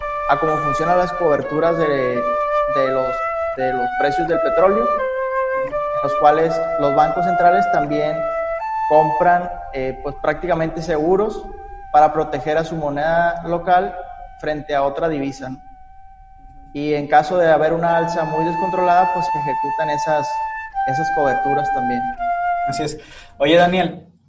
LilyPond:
\new Staff \with { instrumentName = "flute" } { \time 4/4 \tempo 4 = 84 d''2 cis''4 d''4 | e''4 fis''4 e''8 d''8 c''4 | d''4 e''4 f''4 e''4 | a''4 g''2.~ |
g''1~ | g''1~ | g''4 a''2.~ | a''4 g''2 f''4 | }